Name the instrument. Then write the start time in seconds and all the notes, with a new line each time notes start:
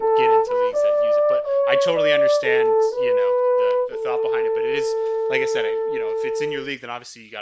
horn
0.00 A4
0.47 B4
0.73 D5
1.44 C#5
1.94 D5
2.43 A4
2.92 B4
3.91 A4